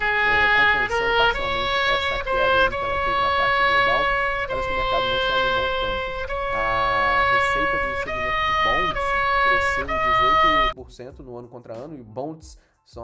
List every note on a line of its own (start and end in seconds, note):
0.00 0.90 G#4
0.90 1.34 A#4
1.34 2.23 C#5
2.26 2.70 C5
2.71 4.48 C#5
4.48 6.27 C5
6.27 8.06 C#5
8.06 8.94 D#5
8.94 9.83 C#5
9.87 10.73 D#5